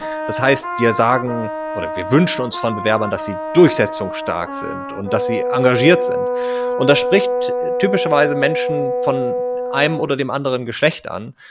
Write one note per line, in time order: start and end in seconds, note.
0.00 0.62 D#4
0.62 1.25 F4
1.27 2.52 D#4
2.52 3.14 F4
3.14 4.40 D#4
4.45 5.03 C#4
5.03 10.08 B3